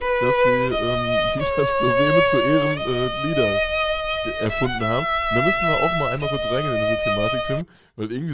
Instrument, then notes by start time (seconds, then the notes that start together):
violin
0.01 B4
0.71 D#5
1.39 C#5
2.76 D#5
4.49 E5
4.65 F#5
4.79 E5
6.21 D#5